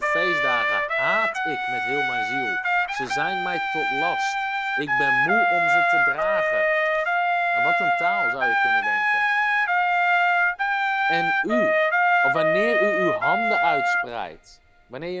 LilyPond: \new Staff \with { instrumentName = "trumpet" } { \time 4/4 \tempo 4 = 136 d''2 e''4 fis''4~ | fis''2 f''8 g''16 gis''16 g''4~ | g''2. gis''4 | f''2 dis''2 |
f''2. g''4 | gis''2 f''2 | g''2 dis''4 f''4 | dis''2 f''2 | }